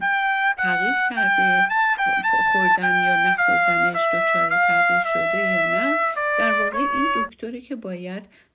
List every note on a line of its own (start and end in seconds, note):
0.00 0.56 G5
0.57 1.13 F#5
1.15 1.69 G5
1.69 1.97 A5
1.97 2.23 G5
2.23 2.79 A5
2.81 3.37 G5
3.37 3.93 F5
3.93 4.49 E5
4.49 5.04 F5
5.04 6.15 E5
6.15 6.71 D5
6.72 7.28 C#5